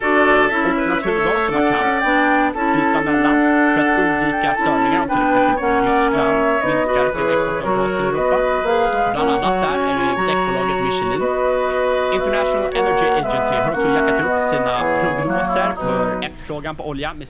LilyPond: <<
  \new Staff \with { instrumentName = "flute" } { \time 4/4 \tempo 4 = 118 d''4 e''2 fis''4 | g''4 a''4 fis''2~ | fis''8 g''8 a''4 g''4 fis''4 | e''4 dis''4 cis''2 |
dis''4 f''4 fis''4 gis''4 | ais''2 dis''2 | e''4 fis''4 e''4 fis''8 e''8 | dis''4 cis''2 b'4 | }
  \new Staff \with { instrumentName = "oboe" } { \time 4/4 a'4. b'8 cis''4 d''4~ | d''4 a'2.~ | a'2 b'4 cis''8 d''8 | cis''4. b'4. ais'4 |
b'2 cis''2~ | cis''2 b'2~ | b'4 cis''4 b'4 fis'4~ | fis'4 gis'4 fis'8 e'8 dis'4 | }
  \new Staff \with { instrumentName = "clarinet" } { \time 4/4 fis'4 e'4 a'2 | d'4 e'4 d'2~ | d'4 e'4 d'4 cis'4~ | cis'4 dis'8 fis'8 gis'4 fis'4~ |
fis'4 gis'4 cis'8 fis'4 f'8 | fis'1~ | fis'2 b4 cis'4 | b2 ais4 fis4 | }
  \new Staff \with { instrumentName = "bassoon" } { \time 4/4 d'4 cis'4 a4 d'8 cis'8 | b4 cis'4 d'2~ | d'4 cis'4 b4 ais4~ | ais4 b4 e4 fis4 |
b4 ais8 gis8 ais8 fis8 cis'4 | fis2 b2~ | b4 ais4 gis4 ais4 | b4 e4 fis4 b,4 | }
>>